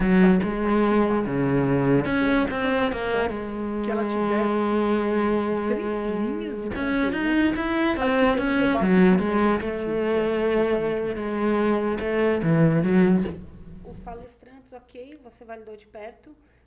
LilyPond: \new Staff \with { instrumentName = "cello" } { \time 4/4 \tempo 4 = 145 fis4 gis2 cis4~ | cis4 cis'4 c'4 ais4 | gis1~ | gis1~ |
gis16 cis'4 dis'4 e'4 c'8.~ | c'16 cis'4 fis4 gis4 a8.~ | a2. gis4~ | gis4 a4 e4 fis4 | }